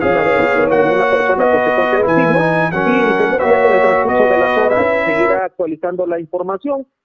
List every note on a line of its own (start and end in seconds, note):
0.00 0.36 C#4
0.00 0.68 G#4
0.00 1.36 C#5
0.00 0.67 F5
0.37 0.68 B3
0.68 1.36 A#3
0.68 2.02 F#4
0.68 1.37 F#5
1.37 2.04 B3
1.37 2.72 B4
1.37 2.05 D#5
2.02 2.72 E3
2.02 2.35 E4
2.02 2.71 G#5
2.38 2.72 D#4
2.71 3.39 F#3
2.71 3.39 C#4
2.71 3.39 A#4
2.71 3.38 F#5
3.38 4.08 A#3
3.38 4.71 F#4
3.38 4.05 C#5
3.38 4.06 E5
4.05 4.75 B3
4.05 5.06 B4
4.05 4.69 D#5
4.69 5.38 E4
4.69 5.37 E5
4.76 5.39 C#4
5.06 5.39 A#4